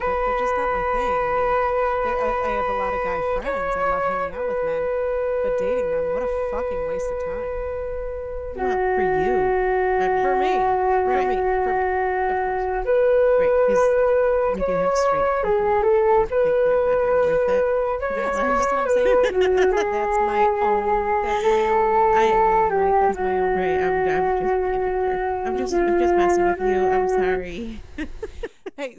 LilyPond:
\new Staff \with { instrumentName = "flute" } { \time 4/4 \tempo 4 = 70 b'1 | cis''4 b'2.~ | b'2 fis'2~ | fis'2. b'4~ |
b'4 cis''4 gis'8 a'8 b'4~ | b'4 cis''4 b'8 fis'8 gis'4~ | gis'4 a'4. g'8 fis'4~ | fis'2 f'4 fis'4 | }